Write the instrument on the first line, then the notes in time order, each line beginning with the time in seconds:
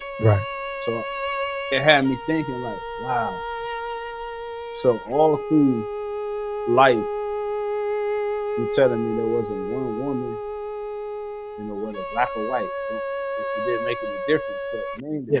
violin
0.00 C#5
2.03 A#4
5.12 G#4
11.93 C#5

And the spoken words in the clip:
Right. So it had me thinking like, wow. So all through life, you telling me there wasn't one woman, you know, whether black or white, don't it, it didn't make any difference, but named it yeah.